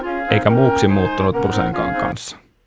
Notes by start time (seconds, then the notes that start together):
0.00 C#4 F4 G#4 F5
0.26 C4 D#4
0.44 A#3 C#4 A#4 G5
0.85 G#3 D#4 C5 G#5
1.31 A#3 C#4 A#4 F#5
1.48 C4 D#4
1.71 C#4 F4 G#4 F5
1.89 C4 D#4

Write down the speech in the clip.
eikä muuksi muuttunut Brusenkaan kanssa.